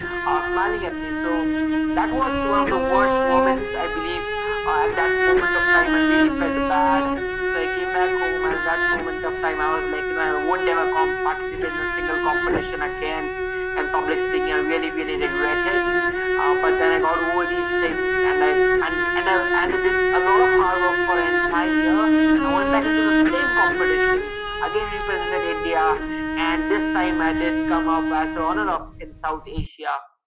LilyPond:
\new Staff \with { instrumentName = "cello" } { \time 4/4 \tempo 4 = 67 f'4 dis'4. cis'8 c'4 | gis'4. fis'8 f'8 dis'8 cis'4 | fis'4. f'8 fis'2~ | fis'4 f'4 fis'2~ |
fis'4 f'4 fis'4 f'4 | fis'4 f'4 fis'4 f'4 | dis'4 cis'8 dis'8 f'8 fis'8 gis'4~ | gis'4 dis'2. | }